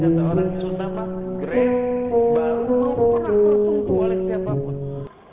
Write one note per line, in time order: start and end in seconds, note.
0.00 0.30 E3
0.32 1.51 F#3
1.52 2.11 B3
2.11 2.67 A#3
2.67 2.96 B3
2.97 3.26 A#3
3.26 3.85 G#3
3.88 4.47 F#3
4.47 5.07 C#3